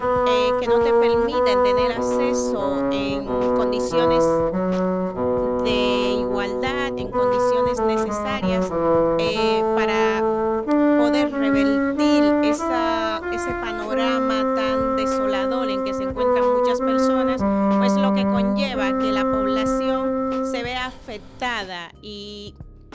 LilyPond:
\new Staff \with { instrumentName = "bassoon" } { \time 4/4 \tempo 4 = 93 b4 ais4 b4 b,4 | cis4 b,4 e4 fis4 | b,2. b4 | a8 gis8 fis8 e4 a4.~ |
a8 d'4 cis'4 d'4 e'8~ | e'8 f'4 c'2~ c'8~ | c'4 b4 c'4 g4~ | g4 c'2. | }